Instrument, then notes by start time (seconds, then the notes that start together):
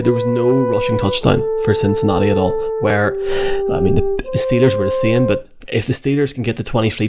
horn
0.00 B4
1.21 A4
3.02 G4
4.24 C5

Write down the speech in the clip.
There was no rushing touchdown for Cincinnati at all. Where, I mean, the Steelers were the same, but if the Steelers can get to 23